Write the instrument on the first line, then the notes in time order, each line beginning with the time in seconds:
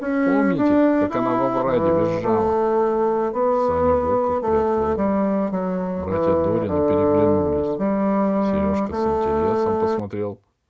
bassoon
0.00 C#4
0.56 D4
1.10 E4
1.65 E3
2.22 A3
3.32 B3
4.41 A3
4.96 G3
5.51 F#3
6.09 E3
6.67 D3
7.78 G3
8.90 A3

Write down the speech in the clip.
Помните, как она во враде визжала? Саня Волков приоткрыл рот. Братья Дорина переглянулись. Сережка с интересом посмотрел